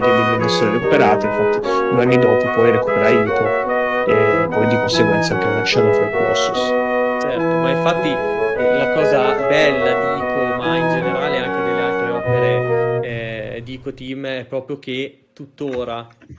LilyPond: <<
  \new Staff \with { instrumentName = "trumpet" } { \time 4/4 \tempo 4 = 147 dis''4 cis''2 b'4 | cis''4 dis''2 e''4 | fis''8 e''8 dis''4 e''4 fis''4 | gis''4 fis''4 e''2 |
dis''2 gis''2~ | gis''4 fis''4 gis''8 fis''8 e''4~ | e''4 dis''4 gis''4 fis''8 e''8 | fis''4.~ fis''16 dis''2~ dis''16 | }
  \new Staff \with { instrumentName = "horn" } { \time 4/4 b'2 ais'4 gis'4 | fis'2 b'2 | cis''4 b'2.~ | b'4 ais'4 b'4 cis''4 |
b'1~ | b'8 cis''8 dis''2 cis''4~ | cis''4 b'2. | ais'2 fis'2 | }
  \new Staff \with { instrumentName = "trombone" } { \time 4/4 fis'4 gis'4 dis'2 | cis'4 b4 fis'4 gis'4 | fis'2 gis'4 dis'4 | e'8 dis'8 cis'4 gis'4 fis'4~ |
fis'2 e'2~ | e'4 b'4. a'8 gis'4 | fis'2 e'8 dis'8 cis'8 b8 | cis'2 b4 ais4 | }
  \new Staff \with { instrumentName = "tuba" } { \time 4/4 b4 f4 g4 gis4 | ais4 b4. ais8 gis4 | ais4 b4 gis8 e8 b4 | e4 fis4 gis4 ais4 |
b2 e4. fis8 | gis8 a8 b4 gis4 cis'8 b8 | ais4 b4 e4 fis4~ | fis2 b,2 | }
>>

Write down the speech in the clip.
che devono essere recuperate. Infatti, due anni dopo poi recuperai Ico e poi di conseguenza anche Shadow of the Colossus. Certo, ma infatti eh, la cosa bella di Ico, ma in generale anche delle altre opere eh, di Ico Team, è proprio che tuttora